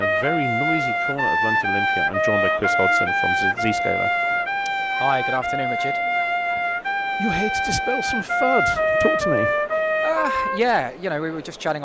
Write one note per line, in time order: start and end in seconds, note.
0.00 0.22 D#5
0.22 1.17 F5
1.17 1.63 A5
1.63 2.11 G5
2.12 2.59 D#5
2.62 3.06 F5
3.06 3.53 G5
3.56 4.45 F5
4.45 5.40 G5
5.41 6.83 F5
6.83 8.25 G5
8.28 8.75 F5
8.75 9.20 D#5
9.20 9.67 D5
9.69 10.15 D#5
10.15 10.62 C5